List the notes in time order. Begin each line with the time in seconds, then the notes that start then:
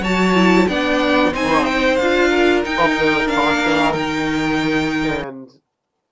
0.00 F#3 F#4 C#5 A5
0.34 E4
0.67 B3 D4 D5 G5
1.32 C4 D#4 C5 G#5
1.65 G5
1.96 D4 F5
2.02 F4
2.28 A#4
2.64 D#4 G5
3.26 A#3 D4 F5
3.93 D#3 D#4 G5